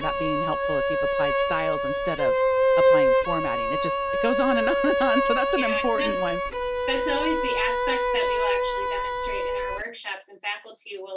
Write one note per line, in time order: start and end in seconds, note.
0.00 2.18 C#5
2.18 3.24 C5
3.24 6.51 C#5
6.52 9.79 B4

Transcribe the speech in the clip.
that being helpful if you've applied styles instead of applying formatting. It just it goes on and on and on. So that's an yeah, important that's, one. That's always the aspects that we will actually demonstrate in our workshops and faculty will